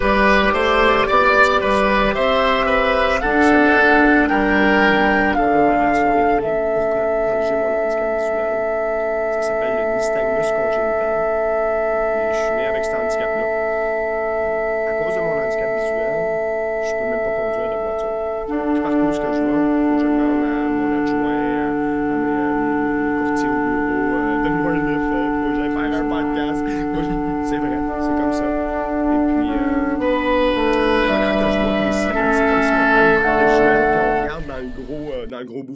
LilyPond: <<
  \new Staff \with { instrumentName = "flute" } { \time 4/4 \tempo 4 = 56 d''2 e''4 fis''4 | g''4 f''4 e''2~ | e''1~ | e''1~ |
e''4~ e''16 fis''2~ fis''8.~ | fis''1~ | fis''1~ | fis''4 e''2 fis''4 | }
  \new Staff \with { instrumentName = "oboe" } { \time 4/4 b'8 c''8 d''8 b'8 c''8 b'8 a'4 | ais'4 a'2.~ | a'1~ | a'1~ |
a'1~ | a'1~ | a'1 | b'2 a'2 | }
  \new Staff \with { instrumentName = "clarinet" } { \time 4/4 g'2. d'4~ | d'2 cis'2~ | cis'1~ | cis'1~ |
cis'4~ cis'16 d'2~ d'8.~ | d'1~ | d'1~ | d'2 cis'4 a4 | }
  \new Staff \with { instrumentName = "bassoon" } { \time 4/4 g8 a8 b8 g8 c'4 d'4 | g4 d4 a2~ | a1~ | a1~ |
a4~ a16 d'2 d8.~ | d1~ | d2 d'4. cis'8 | b8 a8 g4 a4 d4 | }
>>